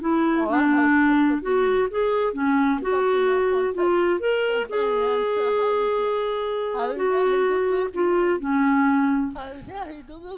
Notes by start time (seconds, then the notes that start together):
0.00 E4
0.49 D4
1.41 F#4
1.90 G#4
2.33 C#4
2.81 F#4
3.74 F4
4.19 A#4
4.69 G#4
6.96 F#4
7.93 F4
8.39 C#4